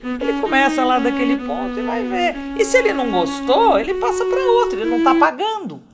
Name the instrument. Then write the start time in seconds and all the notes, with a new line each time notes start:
viola
0.03 B3
0.20 C#4
0.45 D#4
0.93 C#4
1.38 B3
2.33 C#4
3.88 F#4
4.83 E4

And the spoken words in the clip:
ele começa lá daquele ponto e vai ver. E se ele não gostou, ele passa para outro, ele não está pagando.